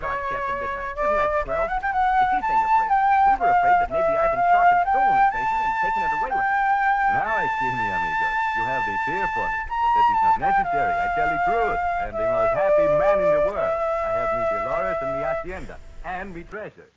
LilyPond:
\new Staff \with { instrumentName = "flute" } { \time 4/4 \tempo 4 = 124 cis''2 d''4 e''8 fis''16 g''16 | fis''4 a''4 g''4 f''4 | e''4 f''4 g''4 a''4~ | a''4 g''2 a''4~ |
a''1 | ais''4 a''8 g''8 f''2~ | f''4 e''4 d''2 | e''1 | }